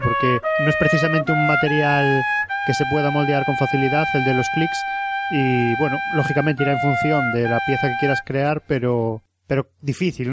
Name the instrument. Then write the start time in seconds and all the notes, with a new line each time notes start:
trumpet
0.00 C#5
0.43 D#5
1.26 F5
1.65 G#5
2.48 G5
6.57 F5
7.43 G5